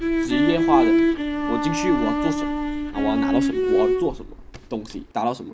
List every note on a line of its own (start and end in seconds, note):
0.00 0.29 E4
0.29 0.56 D4
0.56 1.15 E4
1.17 2.93 D4
2.94 3.52 C#4
3.52 4.11 F#4